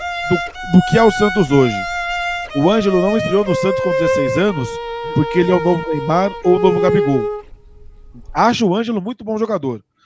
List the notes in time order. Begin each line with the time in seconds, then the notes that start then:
0.00 F5
0.54 F#5
1.49 F5
2.49 D#5
3.45 C5
4.47 A#4
6.42 G#4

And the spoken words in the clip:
do, do que é o Santos hoje. O Ângelo não estreou no Santos com 16 anos porque ele é o novo Neymar ou o novo Gabigol. Acho o Ângelo muito bom jogador.